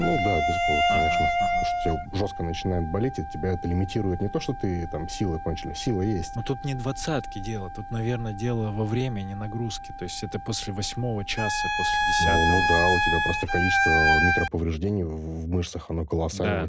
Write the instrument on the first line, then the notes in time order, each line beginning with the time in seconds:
violin
0.00 F5
2.05 G5
11.36 G#5
13.47 G5